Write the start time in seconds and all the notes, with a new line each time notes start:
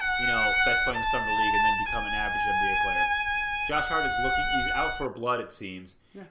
0.00 F#5
0.94 A5
1.85 G#5
3.72 F#5